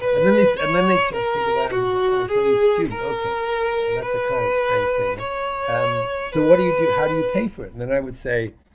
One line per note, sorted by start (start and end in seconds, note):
0.00 0.57 B4
0.57 1.12 C#5
1.12 1.69 A#4
1.70 2.28 F#4
2.28 2.86 G#4
2.90 4.01 A#4
4.01 5.17 B4
5.18 6.31 C#5
6.31 7.47 B4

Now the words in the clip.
and then they and then they sort of think about it and they say, "Oh, I thought you're a student. Okay, uh, that's a kind of strange thing." Huh? Um, so what do you do? How do you pay for it? And then I would say,